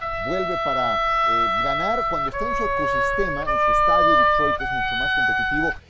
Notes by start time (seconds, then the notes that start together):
0.00 E5
2.32 C#5
3.46 D5
4.58 F#5